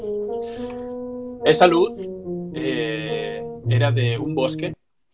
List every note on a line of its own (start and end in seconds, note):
0.00 0.28 G#3
0.28 0.56 A#3
0.56 1.40 B3
1.40 1.96 A#3
1.96 2.24 F#3
2.24 2.51 F3
2.51 3.06 D#3
3.06 3.62 A#3
3.64 4.16 A#2
4.16 4.72 D#3